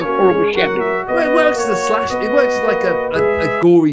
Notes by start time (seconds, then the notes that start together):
0.00 A#3 C#4 F#4 C#5
0.28 G#3 G#4
0.52 F#3 F#4 A#4 F#5
0.79 E5
1.07 B3 B4 D#5
1.53 A#3 C#5
1.61 C#5
2.09 B3 B4 D#5
2.61 A#3
3.13 G#3 G#4 E5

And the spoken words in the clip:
of horrible shit happening in it. Well, it works as a slash. It works as like a, a, a gory